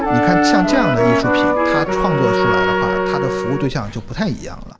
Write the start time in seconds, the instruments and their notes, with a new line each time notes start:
0.00 bassoon D4, clarinet D4, oboe A4, flute F#5
0.62 bassoon G#3, oboe B4, flute E5
0.95 bassoon A#3, clarinet C#4, oboe C#5
1.22 bassoon B3, clarinet D4, oboe F#4, flute D5
1.54 clarinet E4, oboe G#4
1.84 bassoon F#3, clarinet F#4, oboe A#4, flute C#5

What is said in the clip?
你看，像这样的艺术品，它创作出来的话，它的服务对象就不太一样了。